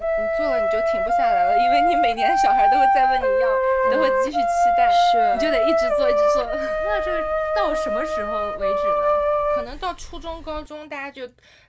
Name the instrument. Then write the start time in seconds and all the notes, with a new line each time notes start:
flute
0.00 E5
1.07 F5
2.16 G5
3.21 C5
4.32 F5
5.37 E5
5.89 D5
6.45 D#5
8.59 D5